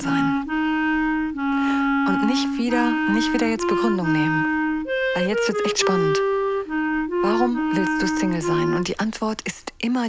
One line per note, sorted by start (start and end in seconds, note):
0.00 0.44 C#4
0.45 1.33 D#4
1.33 2.66 C#4
2.66 3.54 D#4
3.56 3.99 F4
3.99 4.85 D#4
4.85 5.29 C5
5.31 5.51 A#4
5.51 5.73 G#4
5.78 6.65 G4
6.65 7.08 D#4
7.08 7.50 F4
7.50 8.39 D#4
8.40 8.84 F4